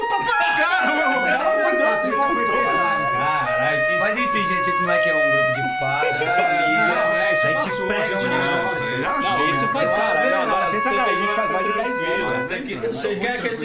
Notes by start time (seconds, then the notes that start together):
0.00 A#5
0.31 G#5
0.69 F#5
1.40 D#5
2.10 C#5
3.45 D#5
4.17 C#5
4.86 D#5
5.54 F#5
6.25 F5
6.94 D#5
7.67 B4
9.04 C#5
9.77 D#5
10.45 C#5
11.82 B4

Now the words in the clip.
um tapa na cara, meu. O cara foi deu A treta foi pesada. Caralho, que. Mas enfim, gente, esse moleque é um grupo de paz, de família. não, é, isso a gente passou, prega a gente união pessoas. Não, isso foi, cara, não, agora sem sacanagem, a gente faz mais de 10 anos. Você, né? que- Eu sou você muito quer que tranquilo.